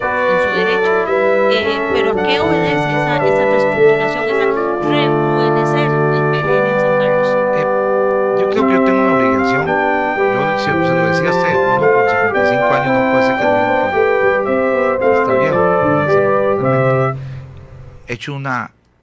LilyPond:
<<
  \new Staff \with { instrumentName = "trumpet" } { \time 4/4 \tempo 4 = 112 d''2 e''2 | fis''2 e''2~ | e''8 d''2.~ d''8~ | d''1 |
e''4. f''8 g''2~ | g''4 a''4 f''4 g''4~ | g''2. e''4 | f''8 e''8 d''2 e''4 | }
  \new Staff \with { instrumentName = "horn" } { \time 4/4 b'4 a'4 b'4 a'4~ | a'4. b'16 cis''16 b'4 a'4 | g'8 f'2~ f'8 fis'4 | g'1~ |
g'2. b'4 | c''2. d''4 | c''4 d''8 c''8 b'4 c''4~ | c''2 b'4 c''4 | }
  \new Staff \with { instrumentName = "trombone" } { \time 4/4 fis'4. e'4. cis'4 | d'1 | cis'4 a2. | b1 |
c'2 d'4 g'4~ | g'4. f'4 a'8 g'8 f'8 | e'4 d'4 g'2 | c'4 a'4 g'2 | }
  \new Staff \with { instrumentName = "tuba" } { \time 4/4 b4 fis4 g4 a8 g8 | fis8 e8 d4 g4 a4~ | a4 d2. | g1 |
c'2 b4 g4 | e4 f8 g8 a4 b4 | c'4 b4 a8 g8 c'8 b8 | a8 g8 f8 d8 g4 c4 | }
>>